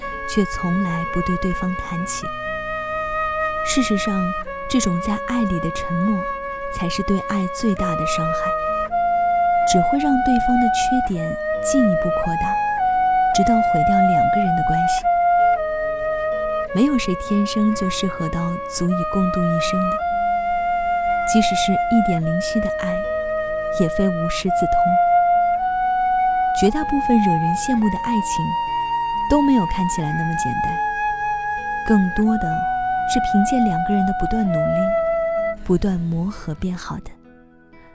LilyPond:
\new Staff \with { instrumentName = "flute" } { \time 4/4 \tempo 4 = 54 cis''2 dis''2 | cis''2. dis''4 | f''4 fis''4 dis''4 gis''8 fis''8 | f''4 fis''8 f''8 dis''4 cis''4~ |
cis''4 dis''4 f''2 | dis''2 f''4 fis''4 | gis''4 ais''2 gis''4~ | gis''4 fis''2 e''4 | }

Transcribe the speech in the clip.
却从来不对对方谈起。事实上，这种在爱里的沉默，才是对爱最大的伤害，只会让对方的缺点进一步扩大，直到毁掉两个人的关系。没有谁天生就适合到足以共度一生的。即使是一点灵犀的爱，也非无师自通。绝大部分惹人羡慕的爱情，都没有看起来那么简单，更多的是凭借两个人的不断努力、不断磨合变好的。